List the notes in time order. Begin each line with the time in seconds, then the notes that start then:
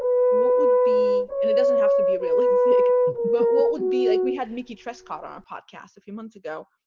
0.00 B4
1.29 C#5
2.19 B4
3.15 A#4
3.77 F#4